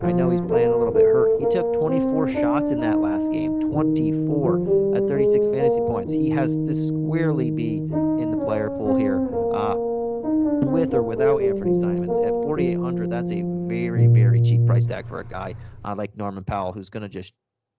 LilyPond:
\new Staff \with { instrumentName = "tuba" } { \time 4/4 \tempo 4 = 129 f4 ais4 a4 ais4 | c'4 d'4 dis'2 | dis4. f8 g4 gis4 | ais4 dis2.~ |
dis4 dis'4 cis'4 c'4 | ais2 dis'8 d'8 c'8 ais8 | a8 g8 f4 ais4 f4~ | f2 ais,2 | }